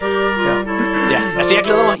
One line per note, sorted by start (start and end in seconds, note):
0.00 1.28 G3
0.00 0.34 G4
0.00 0.65 A#4
0.00 0.65 D5
0.35 0.64 F4
0.64 1.29 E4
0.64 1.62 A4
0.64 1.32 C#5
1.31 1.63 F3
1.31 1.63 F4
1.31 1.63 D5
1.63 1.95 E3
1.63 1.95 G4
1.63 1.95 C#5
1.63 1.95 E5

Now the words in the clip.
Ja. Ja, altså jeg glæder mig.